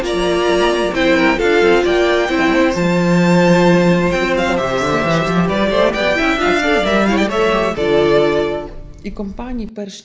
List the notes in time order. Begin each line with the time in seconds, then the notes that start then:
0.00 A#3 F4 D5 A#5
0.92 C4 E4 C5 G5
1.16 A#4
1.36 D4 F4 A4 F5
1.62 C4
1.84 A#3 D5 G5
2.28 C4 E4 C5
2.73 F3 F4 A5
4.10 C4 G5
4.37 F5
4.56 C3 G4 E5
4.80 D3
5.04 E3
5.27 F3
5.46 G3 B4 D5
5.70 A3 C5
5.92 B3 D5 G5
6.14 C#4 E4 E5
6.36 D4 F4 F5
6.61 A4 D5
6.84 G3 A#4 E5
7.06 E4 C#5 F5
7.16 D5 G5
7.28 A3 A4 C#5 E5
7.52 G4
7.75 D3 F4 A4 D5